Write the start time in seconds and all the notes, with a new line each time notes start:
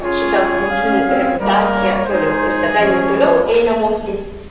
0.00 C#3 F4 G#4 C#5
0.67 C#4 F5
1.04 C4
1.39 G3 A#3 A#4 D#5
1.74 C#5
2.04 G#3 D#4 G#4 C5
2.76 F3 C#4 C#5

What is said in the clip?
šitą mokinių reputaciją toliau. Ir tada jau toliau eina mokytis